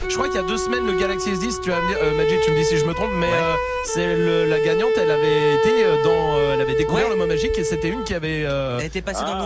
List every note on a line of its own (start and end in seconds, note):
0.01 1.70 F#4
1.70 1.94 B4
1.94 2.90 A4
2.91 3.87 B4
3.87 8.10 A4